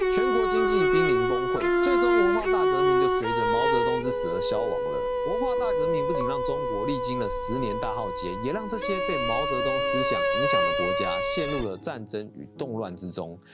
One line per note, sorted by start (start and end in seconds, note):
0.00 1.60 F#4
1.61 2.41 F4
2.44 3.23 F#4
3.23 4.02 A#4
4.02 8.81 B4
8.81 11.61 C#5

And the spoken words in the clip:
全国经济濒临崩溃，最终文化大革命就随着毛泽东之死而消亡了。文化大革命不仅让中国历经了十年大浩劫，也让这些被毛泽东思想影响的国家陷入了战争与动乱之中，